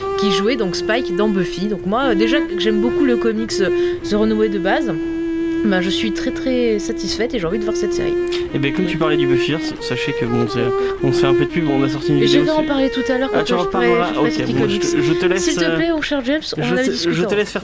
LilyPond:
\new Staff \with { instrumentName = "viola" } { \time 4/4 \tempo 4 = 120 g'4 f'2. | e'4 f'4.~ f'16 e'16 f'4 | e'1~ | e'2. f'4~ |
f'4 dis'4 f'4 dis'8 ais'8~ | ais'8 gis'8 g'4 f'4 dis'4 | f'4 dis'8 ais'4 gis'8 g'8 f'8 | dis'4 f'2. | }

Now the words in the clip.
qui jouait donc Spike dans Buffy. Donc moi euh, déjà j'aime beaucoup le comics euh, The Runaway de base. Bah, je suis très très satisfaite et j'ai envie de voir cette série. Et ben comme Oui. tu parlais du Buffyverse, sachez que bon, on se fait un peu de pub, on a sorti une Et je vidéo. vais en parler tout à l'heure quand Ah, tu je en parleras je ferai Ok, sortie bon, je, te, je te laisse. S'il te euh, plaît, mon cher James, on je, avait te, je te laisse faire